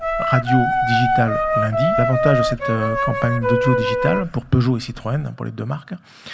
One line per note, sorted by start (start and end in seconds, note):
0.00 0.43 E5
0.45 1.26 F#5
1.26 1.68 D#5
1.71 2.11 E5
2.11 2.54 D#5
2.59 3.41 C#5
3.41 4.26 B4